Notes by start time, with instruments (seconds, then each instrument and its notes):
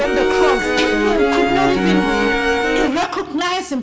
0.00 cello D#4, viola F#4, violin A#4 F#5
0.32 cello A#3
0.59 cello B3, viola D#4, violin G#4
0.90 cello G#3
1.15 cello C#4, viola C#4, violin F5
1.46 cello C#3
1.74 cello F#3, violin A#4 F#5
2.02 cello G#3
2.32 cello A#3
2.62 cello C4, viola D#4